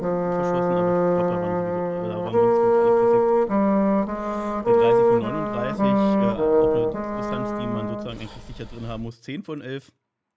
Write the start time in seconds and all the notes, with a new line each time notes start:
0.00 F3
2.31 A#3
3.48 G3
4.05 G#3
4.64 A#3
5.20 G#3
5.76 G3
6.35 D#3
6.92 G#3